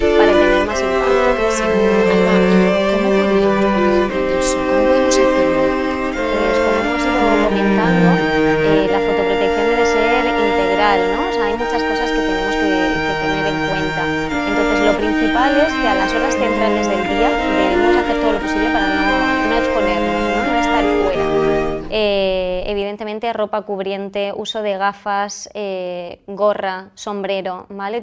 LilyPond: <<
  \new Staff \with { instrumentName = "violin" } { \time 4/4 \tempo 4 = 88 d''4 e''2 d''4~ | d''2 c''2~ | c''4 f''2 g''4~ | g''4 f''2.~ |
f''4 g''2.~ | g''4 f''4 g''2 | f''2. g''4~ | g''4 f''2 dis''4 | }
  \new Staff \with { instrumentName = "violin" } { \time 4/4 a'8 b'8 c''2.~ | c''4 b'4 g'2~ | g'4 c''4 ais'2~ | ais'1~ |
ais'1~ | ais'2. c''4~ | c''4 ais'2. | c''2 ais'8 gis'8 g'4 | }
  \new Staff \with { instrumentName = "viola" } { \time 4/4 f'4 g'4 a'2 | g'4. f'8 dis'2~ | dis'2 d'4 dis'4~ | dis'4 d'2.~ |
d'4 dis'2.~ | dis'4 d'4 dis'2~ | dis'4 d'8 dis'8 f'8 d'8 dis'4~ | dis'2 d'4 ais4 | }
  \new Staff \with { instrumentName = "cello" } { \time 4/4 d'4 c'8 b8 a8 g8 fis4 | g2 c'2~ | c'4 a4 ais8 gis8 g8 f8 | dis4 ais2.~ |
ais4 dis'2 dis4~ | dis4 ais4 dis'8 d'8 c'8 ais8 | gis4 ais8 c'8 d'8 ais8 dis'8 d'8 | c'8 ais8 gis4 ais4 dis4 | }
>>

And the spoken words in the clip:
para tener más impacto. Sin duda. Alba, ¿y cómo podríamos protegernos del sol? ¿Cómo podemos hacerlo? Pues como hemos ido comentando, eh, la fotoprotección debe ser integral, ¿no? O sea, hay muchas cosas que tenemos que, tener en cuenta. Entonces, lo principal es que a las horas centrales del día debemos hacer todo lo posible para no, exponernos, ¿no? no estar fuera. Eh, evidentemente ropa cubriente, uso de gafas, eh, gorra, sombrero, ¿vale?